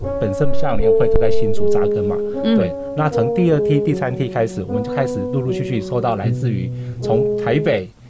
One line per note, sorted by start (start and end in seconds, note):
0.02 0.79 C#4
0.79 1.55 A3
1.55 2.33 G#3
2.33 3.11 C#4
3.11 3.50 A#3
3.51 3.89 G#3
3.89 4.67 F#3
4.69 5.46 B3
5.46 6.22 F#3
6.22 7.00 B2
7.01 7.78 G#3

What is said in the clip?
本身夏联会都在新竹扎根嘛，对。那从第二梯、第三梯开始，我们就开始陆陆续续收到来自于从台北。